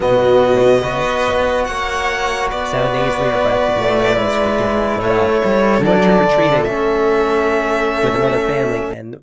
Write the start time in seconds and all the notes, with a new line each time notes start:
0.00 B2 B3 F#4 D#5
0.82 B3 F#4 B4
1.64 A#3 C#5 F#5
2.49 B3 B4 D5
3.77 A3
4.15 G#3 E4
5.00 A3 A4 C#5
5.44 G3
5.81 F#3 D4 D5
6.25 D3
6.63 A3 C#4 E5